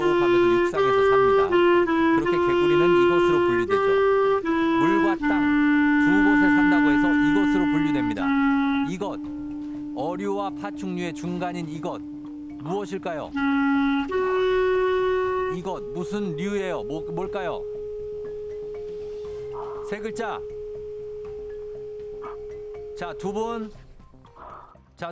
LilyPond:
\new Staff \with { instrumentName = "clarinet" } { \time 4/4 \tempo 4 = 81 f'4 g'4 f'8 e'8 f'4~ | f'4 g'4 e'4 d'4~ | d'2. cis'4 | d'1~ |
d'2 cis'4 fis'4~ | fis'4 gis'2.~ | gis'1~ | gis'1 | }